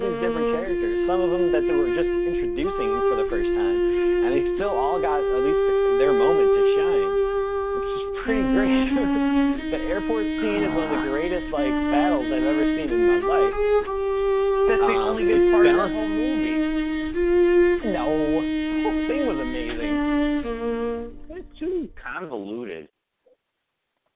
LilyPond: \new Staff \with { instrumentName = "viola" } { \time 4/4 \tempo 4 = 91 ais4 f'2. | g'4 f'2 g'4~ | g'1~ | g'8 c'4 cis'4 dis'4.~ |
dis'4. d'4 dis'4 f'8 | g'8 gis'8 g'2 f'4 | dis'2 f'4 dis'4~ | dis'2 d'4 ais4 | }